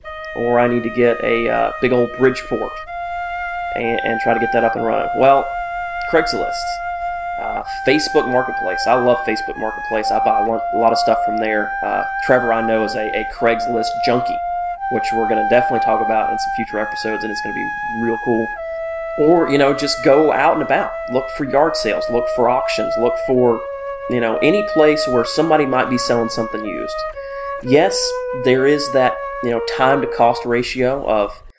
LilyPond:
\new Staff \with { instrumentName = "flute" } { \time 4/4 \tempo 4 = 63 dis''2. f''4 | g''4 f''2. | g''2 gis''8 g''8 f''4 | g''2 f''4. g''8~ |
g''4. gis''2 e''8~ | e''2~ e''8 dis''4 e''8~ | e''8 cis''4 dis''4 cis''4. | dis''8 cis''8 b'4 cis''4 ais'4 | }